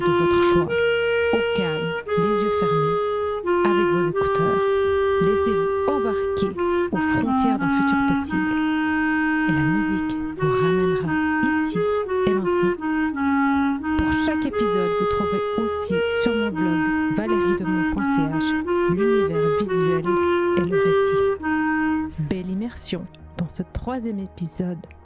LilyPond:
\new Staff \with { instrumentName = "clarinet" } { \time 4/4 \tempo 4 = 87 f'4 ais'2 gis'4~ | gis'4 f'4 g'2~ | g'4. f'8 dis'8 c'8 cis'4 | dis'2. fis'4 |
dis'4 gis'8 fis'8 f'8 dis'8 cis'4 | dis'4 gis'2 ais'4 | dis'4 f'8 dis'8 cis'8 dis'8 f'8 g'8 | gis'8 fis'8 f'4 g'4 dis'4 | }